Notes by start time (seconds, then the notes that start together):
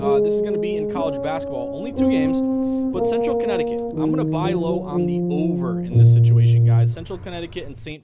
0.00 G#3
0.95 C#4
1.96 C4
2.96 A#3
3.93 D#3
4.43 F3
4.67 F#3
4.91 F3
5.93 A#2